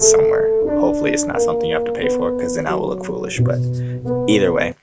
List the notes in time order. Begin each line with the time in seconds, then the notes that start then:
0.00 A3
0.66 D4
1.34 A#3
2.01 B3
2.67 F#3
3.37 B2
4.05 B3